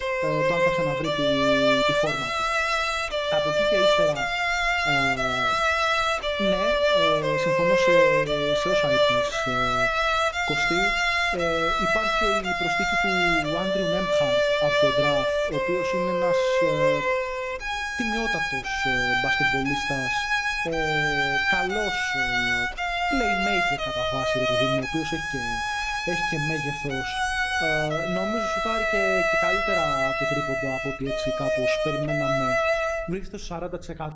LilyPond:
\new Staff \with { instrumentName = "violin" } { \time 4/4 \tempo 4 = 58 c''4 d''4 e''4 d''4 | f''4 e''4 d''4 c''4 | d''4 e''4 f''4 e''4 | f''4 d''2 c''4~ |
c''4 gis''4 g''4 gis''4 | g''4 fis''4 f''4 dis''4 | gis''2 fis''4 e''4~ | e''2 dis''4 e''4 | }